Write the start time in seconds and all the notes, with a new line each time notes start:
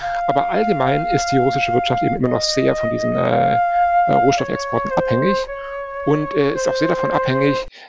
0.00 F5
2.22 D#5
3.29 F5
4.37 C#5
4.90 C5
5.46 C#5
6.55 C5